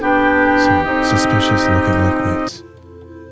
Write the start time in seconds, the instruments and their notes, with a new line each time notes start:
0.00 bassoon B3, clarinet D4, oboe G4, flute G5
0.84 bassoon C4, clarinet D#4, flute D#5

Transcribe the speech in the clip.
some suspicious looking liquids.